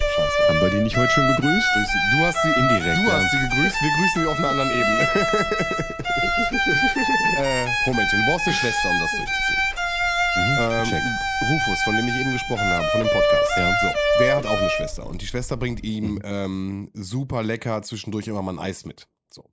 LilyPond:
\new Staff \with { instrumentName = "violin" } { \time 4/4 \tempo 4 = 129 d''2 e''4 fis''4 | g''4 e''4 fis''4. g''8 | a''4 e''2.~ | e''4 f''4 g''4 a''4 |
ais''8 gis''8 g''4 gis''2 | g''4 f''2 g''4~ | g''2. f''8 dis''8 | d''4 f''4 d''4 dis''4 | }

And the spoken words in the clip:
Scheiße. Haben wir die nicht heute schon gegrüßt? Grüßen. Du hast sie Indirekt, Du ja. hast sie gegrüßt. Wir grüßen sie auf einer anderen Ebene. äh, Romäntchen, du brauchst eine Schwester, um das durchzuziehen. Mhm, Ähm, check. Rufus, von dem ich eben gesprochen habe, von dem Podcast. Ja. So, der hat auch eine Schwester. Und die Schwester bringt ihm ähm, super lecker zwischendurch immer mal ein Eis mit.